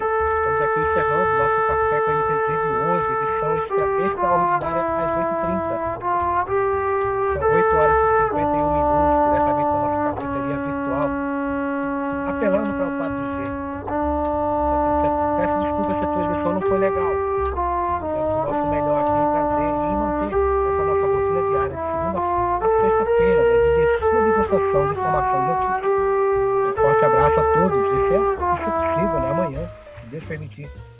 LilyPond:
\new Staff \with { instrumentName = "trombone" } { \time 4/4 \tempo 4 = 65 a'1 | g'8 f'8 e'4. f'8 g'4 | a'4 d'2 cis'4~ | cis'2. d'4~ |
d'2 g'4 f'8 dis'8 | d'2 g'4. e'8 | f'8 a'8 ais'4 a'8 g'8 fis'4 | g'4 a'4 g'8. f'16 e'4 | }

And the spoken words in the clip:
Estamos aqui encerrando nosso Café com a MTZ de hoje, edição extra, extraordinária às 8h30. São 8 horas e 51 minutos, diretamente da nossa cafeteria virtual, apelando para o 4G. Peço desculpa se a transmissão não foi legal. Fizemos o nosso melhor aqui em trazer e manter essa nossa rotina diária de segunda a sexta-feira, né, de, de sua degustação de informação e notícias. Um forte abraço a todos e se é, e se possível, né, amanhã, Deus permitir,